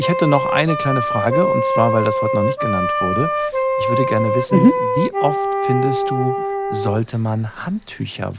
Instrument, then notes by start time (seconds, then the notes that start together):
saxophone
0.00 C5
0.66 D5
1.29 C5
2.56 D5
3.51 C5
4.48 B4
5.10 G4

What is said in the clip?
ich hätte noch eine kleine Frage, und zwar, weil das heute noch nicht genannt wurde. Ich würde gerne wissen, Mhm. wie oft findest du, sollte man Handtücher